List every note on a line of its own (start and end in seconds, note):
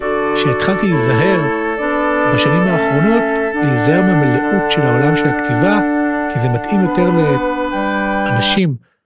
0.00 0.86 D3
0.00 0.87 F#4
0.00 6.84 A4
0.00 0.88 D5
0.88 1.79 A3
0.88 1.76 E4
0.88 1.76 C#5
1.76 2.65 B3
1.76 2.65 D4
1.76 2.65 D5
2.65 3.53 A3
2.65 3.51 C#4
2.65 3.52 E5
3.51 8.58 D4
3.51 4.41 D4
3.51 7.70 F#5
4.41 5.29 D3
5.30 6.83 D4
6.83 7.72 B3
6.83 8.59 B4
7.70 8.59 G3
7.70 8.58 G5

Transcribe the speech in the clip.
שהתחלתי להיזהר בשנים האחרונות, להיזהר מהמלאות של העולם של הכתיבה, כי זה מתאים יותר לאנשים